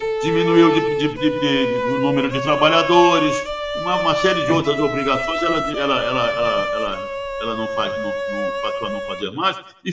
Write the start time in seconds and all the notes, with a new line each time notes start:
0.00 A4
1.15 B4
2.30 C#5
3.45 D5
4.64 E5
5.73 D5
6.92 C#5